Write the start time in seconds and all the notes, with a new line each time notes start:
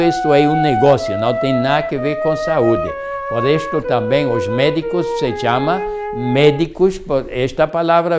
0.00 F#5
0.97 E5
1.94 D#5
2.86 C#5
3.83 B4
4.81 A#4
5.27 G#4